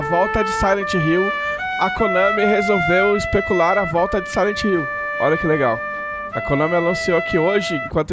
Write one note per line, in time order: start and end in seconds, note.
0.00 0.78 A4
0.80 1.58 D5
1.58 1.97 F#5
1.98 2.37 E5
2.37 3.14 F5
3.14 3.93 E5
3.97 6.32 D5
6.32 7.89 E5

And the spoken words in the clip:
volta de Silent Hill, a Konami resolveu especular a volta de Silent Hill. Olha que legal. A Konami anunciou que hoje, enquanto